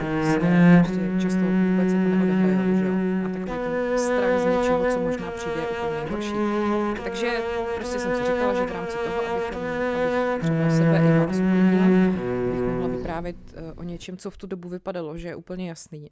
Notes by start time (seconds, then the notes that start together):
0.00 D#3
0.40 F3
0.86 F#3
3.47 B3
5.18 A#3
6.09 G#3
6.97 A#3
7.81 B3
8.68 A#3
9.53 B3
10.41 E3
11.28 F#3
12.15 B2